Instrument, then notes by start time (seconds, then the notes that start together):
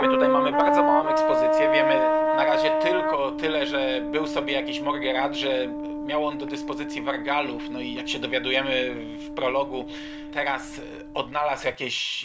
trombone
0.00 C4
0.50 D4
1.03 D#4
3.17 D4